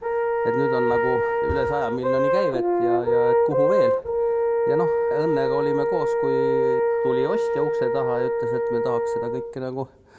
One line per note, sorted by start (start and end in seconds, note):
0.01 2.02 A#4
2.02 2.52 C5
2.53 3.03 F4
3.03 3.51 A#4
3.51 4.01 C5
4.04 9.59 A#4